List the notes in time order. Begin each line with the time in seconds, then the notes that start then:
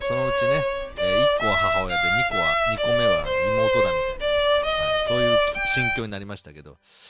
0.00 C#5
0.97 D5
1.38 E5
1.89 F5
2.30 E5
2.77 D5
3.24 C5
4.20 D5
4.63 D#5
5.07 D5
5.54 G5